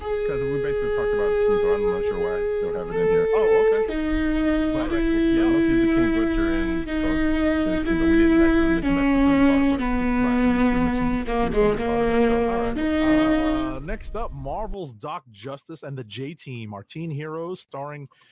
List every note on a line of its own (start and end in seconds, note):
0.00 2.92 G#4
2.92 3.89 A4
3.89 4.87 D#4
4.90 6.86 E4
6.86 7.84 D#4
7.85 8.82 E4
8.82 9.78 C#4
9.78 11.26 B3
11.26 11.51 A#3
11.52 11.77 G#3
11.78 12.76 A#3
12.76 13.74 D#4